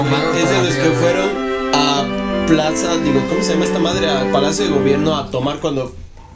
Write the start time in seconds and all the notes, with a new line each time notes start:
0.00 A3 C4 C5 F5
0.64 B3 D4 G4 G5
1.03 F5
1.32 C4 E5
1.94 G3 B3 D5
2.31 F4
2.60 A3 C4 E4 C5
2.97 G3
3.27 F#3 D4 A4
3.92 G3 G4 B4
4.54 G2 B3 D4 G4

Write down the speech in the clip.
mala es de los que fueron a Plaza, digo, ¿cómo se llama esta madre? A Palacio de Gobierno a tomar cuando,